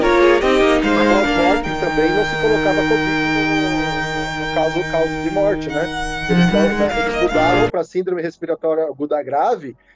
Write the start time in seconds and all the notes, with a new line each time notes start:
0.00 A#3 F4 A#4 C#5
0.20 G#4
0.40 C4 D#4 G4 D#5
0.60 A#3
0.82 G#3 C5 F5
1.20 A#3 D4 A#4
1.62 D#3 D#4 G5
5.69 F#5
6.28 F3
6.50 G3
6.70 G#3
6.88 A#3 F5
7.13 D#5
7.28 A#2 D4 F5
7.49 G#4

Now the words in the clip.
e pós-mortem também não se colocava Covid no, no, no caso, causa de morte, né? Eles, da, da, eles mudavam para síndrome respiratória aguda grave,